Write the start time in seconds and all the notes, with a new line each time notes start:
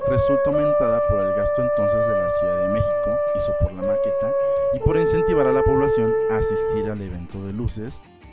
0.00 C#5
0.52 D5
3.78 C#5
4.80 A4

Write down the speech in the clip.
resulta aumentada por el gasto entonces de la Ciudad de México, hizo por la maqueta, y por incentivar a la población a asistir al evento de luces,